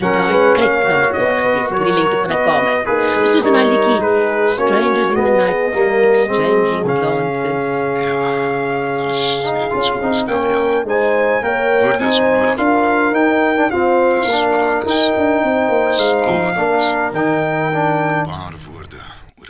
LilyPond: <<
  \new Staff \with { instrumentName = "trumpet" } { \time 4/4 \tempo 4 = 105 fis''4 f''4 dis''4 cis''4 | dis''4 b'4 cis''4 b'4 | cis''4 dis''2. | f''1~ |
f''2 g''4 gis''4 | g''4 gis''4 f''4 g''4 | f''2 g''2 | f''2 g''2 | }
  \new Staff \with { instrumentName = "horn" } { \time 4/4 ais'8 b'8 cis''4. b'8 ais'4 | b'4 dis'4 ais'4 gis'4 | fis'4. gis'8 ais'4 gis'4~ | gis'1~ |
gis'2 ais'4 c''4 | cis''4 c''4 ais'2 | c''4 ais'2 c''4~ | c''4 ais'2. | }
  \new Staff \with { instrumentName = "trombone" } { \time 4/4 cis'4. fis'2~ fis'8~ | fis'4 gis'4 dis'2 | cis'4 b4 ais4 c'4 | cis'1~ |
cis'8 dis'8 f'8 dis'8 cis'4 dis'4 | ais'4 dis'4 f'4 dis'8. d'16 | c'4 d'4 dis'2~ | dis'4 d'4 dis'4 d'4 | }
  \new Staff \with { instrumentName = "tuba" } { \time 4/4 fis8 gis8 ais4 b4 fis4 | b4 ais8 gis8 g4 gis4 | ais4 b4 g4 gis4 | cis1~ |
cis4 cis'8 c'8 ais4 gis4 | ais4 c'4 d'4 dis'4 | f'4 ais4 dis'8 d'8 c'8 ais8 | gis8 f8 ais4 dis2 | }
>>